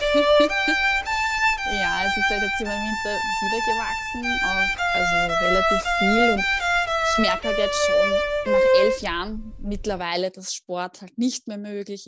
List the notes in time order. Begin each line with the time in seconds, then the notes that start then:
0.00 D5
0.49 G5
1.05 A5
1.57 G5
2.65 A5
4.22 G5
4.78 F5
5.29 E5
5.84 F5
6.37 G5
6.60 F5
6.86 E5
7.42 D5
8.45 C5